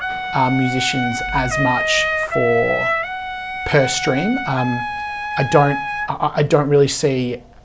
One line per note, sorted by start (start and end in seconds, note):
0.00 1.51 F#5
1.51 2.26 D#5
2.30 3.03 E5
3.03 4.55 F#5
4.56 6.08 G#5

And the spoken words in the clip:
uh, musicians as much for per stream. Um, I don't. I, I don't really see